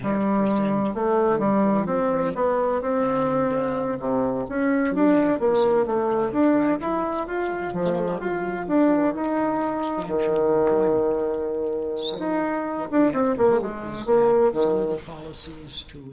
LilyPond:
\new Staff \with { instrumentName = "bassoon" } { \time 4/4 \tempo 4 = 128 g2 a4 g4 | c'4 b4 c'2~ | c'8 c4 cis'4 d'4 ais8~ | ais8 a4 d'4 e'4 f'8~ |
f'8 f4 f'4 d'4 dis'8~ | dis'4. dis2~ dis8~ | dis2 dis'4. d'8 | c'8 ais8 gis4 ais4 dis4 | }